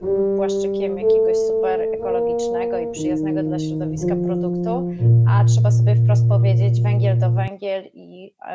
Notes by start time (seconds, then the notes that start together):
0.00 G3
1.00 A3
1.99 A#3
2.95 D#3
4.00 F3
4.99 A#2